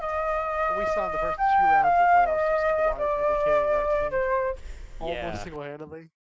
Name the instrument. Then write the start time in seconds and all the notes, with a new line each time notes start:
flute
0.00 D#5
1.37 G5
1.83 F5
2.26 D#5
2.97 D5
4.10 C5